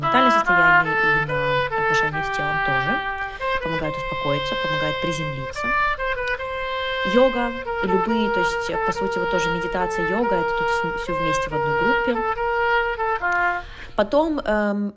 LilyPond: \new Staff \with { instrumentName = "oboe" } { \time 4/4 \tempo 4 = 141 e'4 f'4 a'4 b'4 | a'4 g'2. | c''8 b'8 c''2.~ | c''4 d''4 c''8 b'8 c''4~ |
c''2 ais'8 a'8 ais'4~ | ais'8 a'8 ais'2 a'4 | ais'2 c''4 ais'4~ | ais'8 a'8 ais'4. a'8 f'4 | }